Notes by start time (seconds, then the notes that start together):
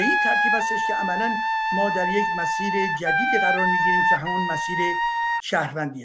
0.00 G#5
0.59 A5
3.05 G5
3.58 A5
4.25 A#5